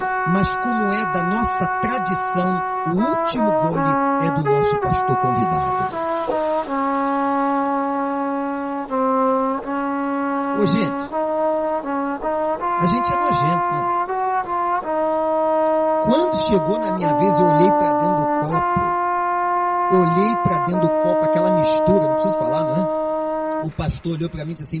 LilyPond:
\new Staff \with { instrumentName = "trombone" } { \time 4/4 \tempo 4 = 81 fis'1 | e'8 dis'8 cis'4 gis'8 fis'4. | e'8 dis'8 cis'2. | c'4 cis'2 dis'4 |
cis'8 dis'8 f'2 fis'8 f'8 | dis'2. d'4~ | d'4 f'2. | dis'1 | }